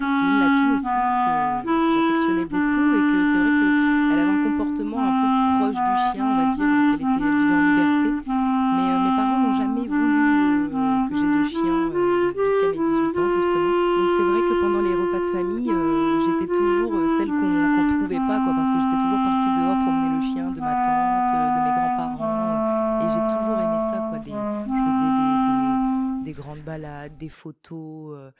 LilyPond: \new Staff \with { instrumentName = "clarinet" } { \time 4/4 \tempo 4 = 73 cis'4 b4 e'4 d'4~ | d'2 c'4 b8 c'8 | d'8 c'16 d'4~ d'16 c'2 | d'4 c'8 d'8 e'8 f'8 g'8 e'8 |
f'2. e'4 | f'8 e'8 d'4 c'2~ | c'4 b2 a4~ | a4. gis8 c'2 | }